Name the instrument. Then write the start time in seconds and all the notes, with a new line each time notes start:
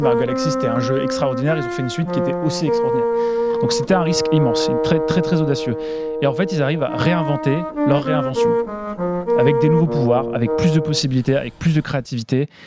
bassoon
0.00 A#3
0.25 C4
1.45 F4
2.04 F3
2.65 A#3
3.87 D#3
6.86 D#4
7.74 D4
8.03 C4
8.34 A#3
8.65 G#3
8.96 F3
9.25 A#3
9.83 A#2
10.43 D#3